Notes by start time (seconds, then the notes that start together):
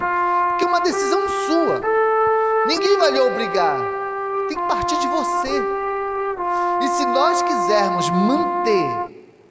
0.00 F4
0.91 G4
1.82 A4
2.75 G4
4.55 F4
5.48 G4
6.37 F4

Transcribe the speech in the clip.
Porque é uma decisão sua. Ninguém vai lhe obrigar. Tem que partir de você. E se nós quisermos manter